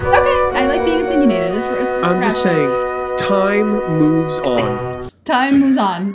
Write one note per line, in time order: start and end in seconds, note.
0.00 0.49 B3
0.00 5.08 F#4
0.00 0.52 B4
0.00 0.50 D5
0.50 1.51 A#3
0.50 0.77 C#5
0.50 1.27 F#5
0.78 1.03 B4
1.04 1.52 C#5
1.27 1.49 E5
1.49 4.57 B3
1.49 5.08 B4
1.49 5.05 D#5
4.58 5.09 B2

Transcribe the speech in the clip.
okay, I like being opinionated. It's, it's I'm just saying, time moves on. time moves on.